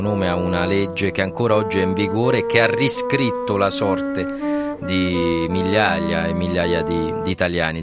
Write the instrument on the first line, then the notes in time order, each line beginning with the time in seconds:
bassoon
0.00 E3
1.46 A3
2.22 A#3
2.93 B3
3.66 C#4
4.39 D4
4.80 C#4
5.11 B3
5.47 A3
5.84 G3
6.59 A3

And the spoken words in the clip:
nome a una legge che ancora oggi è in vigore e che ha riscritto la sorte di migliaia e migliaia di, di italiani.